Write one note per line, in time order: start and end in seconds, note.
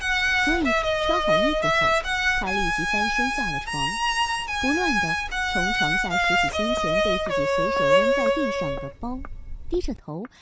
0.00 0.61 F#5
0.64 0.83 E5
0.83 1.62 D#5
1.62 2.02 E5
2.04 2.44 F#5
2.46 3.66 G#5
3.66 4.47 A#5
4.47 5.28 G#5
5.31 6.10 F#5
6.10 6.50 F5
6.52 7.29 D#5
7.29 8.91 C#5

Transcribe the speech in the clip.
所以穿好衣服后，他立即翻身下了床，胡乱的从床下拾起先前被自己随手扔在地上的包，低着头，